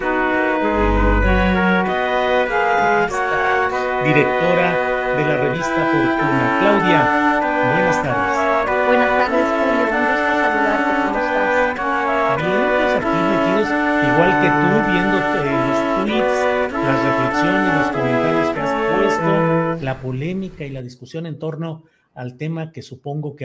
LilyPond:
<<
  \new Staff \with { instrumentName = "clarinet" } { \time 4/4 \tempo 4 = 97 b'2 cis''4 dis''4 | f''4 fis''4 dis''2~ | dis''4 g''2 fis''4 | g''4 fis''8 e''8 d''4 e''4 |
fis''2 g''4 fis''8 e''8 | d''4 e''4 fis''2~ | fis''4 e''4 d''4 e''4 | fis''4 e''4 cis''4 b'4 | }
  \new Staff \with { instrumentName = "trumpet" } { \time 4/4 fis'4 gis'8 b'4 ais'8 b'4~ | b'4 cis''4 b'2~ | b'2 a'2 | b'4 cis''4 b'4 a'4~ |
a'2 b'4 cis''4 | b'4 a'2.~ | a'2 b'4 a'4~ | a'4 gis'4 a'2 | }
  \new Staff \with { instrumentName = "saxophone" } { \time 4/4 dis'2 fis'2 | gis'4 fis'2.~ | fis'4 e'2 d'4~ | d'4 cis'4 fis'4 e'4 |
d'2. cis'4 | fis'4 e'4 d'2~ | d'4 e'4 fis'4 e'4 | d'8 cis'8 b4 cis'8 d'8 e'4 | }
  \new Staff \with { instrumentName = "cello" } { \time 4/4 b8 ais8 gis4 fis4 b4 | ais8 gis8 ais4 b2~ | b4 e'4 cis'4 d'4 | b4 ais4 b4 cis'4 |
d'4 cis'4 b4 ais4 | b4 cis'4 d'4 d4 | d'4 cis'4 b4 cis'4 | d'4 e'4 a4 e4 | }
>>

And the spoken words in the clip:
Periodista, directora de la revista Fortuna. Claudia, buenas tardes. Buenas tardes, Julio. Un gusto saludarte. ¿Cómo estás? Bien, pues aquí metidos, igual que tú, viendo eh, los tweets, las reflexiones, los comentarios que has puesto, la polémica y la discusión en torno al tema que supongo que